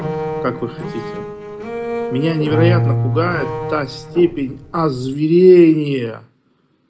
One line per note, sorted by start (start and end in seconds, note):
0.00 0.82 D#3
0.82 1.64 G#3
1.64 2.47 A#3
2.48 3.32 A#2
3.33 4.16 D#3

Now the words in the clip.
как вы хотите. Меня невероятно пугает та степень озверения,